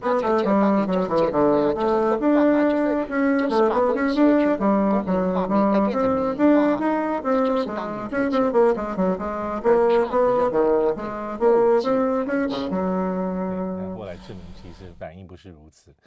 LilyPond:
\new Staff \with { instrumentName = "bassoon" } { \time 4/4 \tempo 4 = 137 b8 a8 g4 fis8 e8 d4 | a4 d'2 cis'4 | a8 b8 cis'8 d'4 g4 fis8~ | fis8 g4 c'4 d'4 dis'8~ |
dis'8 c'4 gis4 cis'8 c'8 ais8 | gis8 fis8 gis4 ais4 b4 | dis4 gis4 ais4 c'4 | cis'8 cis8 fis2. | }